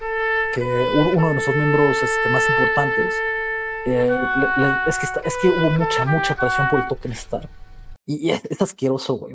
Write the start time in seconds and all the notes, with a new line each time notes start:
0.00 A4
0.60 B4
1.17 A4
4.08 F#4
5.22 B4
5.79 A4
6.06 G4
6.37 F#4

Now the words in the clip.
que uno de nuestros miembros este, más importantes, eh, es, que es que hubo mucha, mucha presión por el token Star. Y, es, asqueroso, güey.